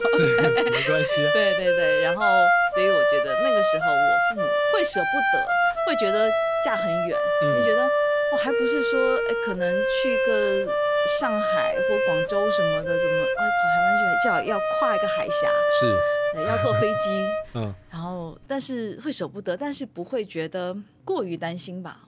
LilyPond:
\new Staff \with { instrumentName = "clarinet" } { \time 4/4 \tempo 4 = 110 ais'4. c''8 d''4 c''4 | f''4 d''4 dis''4 f''4 | d''4 g''4 f''8 e''4.~ | e''4 d''2~ d''8 ais'8~ |
ais'4. c''2 d''8~ | d''8 dis''4 c''4 d''4 c''8~ | c''8 f''2 dis''4. | d''2 dis''2 | }